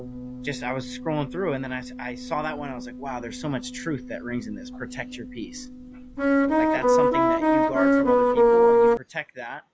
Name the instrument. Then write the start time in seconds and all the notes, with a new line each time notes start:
bassoon
0.00 B3
6.17 C#4
6.49 D#4
6.80 B3
7.11 E4
7.40 D#4
7.73 C#4
8.04 B3
8.34 A#3